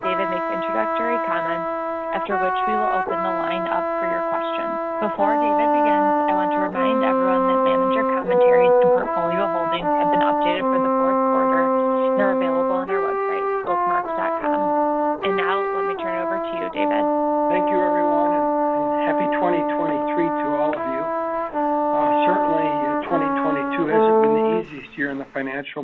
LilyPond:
\new Staff \with { instrumentName = "trombone" } { \time 4/4 \tempo 4 = 78 e'2. fis'4 | e'2~ e'8. d'4~ d'16~ | d'8. c'2 b4 e'16~ | e'8. d'4 c'2~ c'16~ |
c'8. g'4 f'8 e'8 d'4 g'16~ | g'8. e'4 d'2~ d'16~ | d'2. e'4 | d'2 cis'4 a4 | }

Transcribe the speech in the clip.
David make introductory comments, after which we will open the line up for your questions. Before David begins, I want to remind everyone that manager commentaries and portfolio holdings have been updated for the fourth quarter and are available on our website, oakmark.com. And now let me turn it over to you, David. Thank you, everyone, and, and happy 2023 to all of you. Uh, certainly, uh, 2022 hasn't been the easiest year in the financial